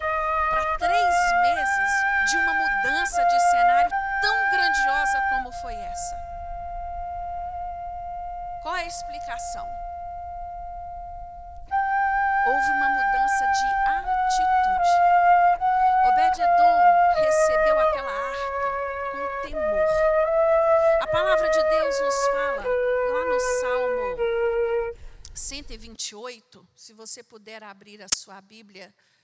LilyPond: \new Staff \with { instrumentName = "flute" } { \time 4/4 \tempo 4 = 77 dis''4 f''4 g''2 | f''4 g''2 f''4~ | f''1~ | f''2. g''4~ |
g''2 fis''4 f''4 | fis''4 f''4 dis''4 cis''4~ | cis''4 dis''4 e''4 dis''4 | cis''4 b'2 ais'4 | }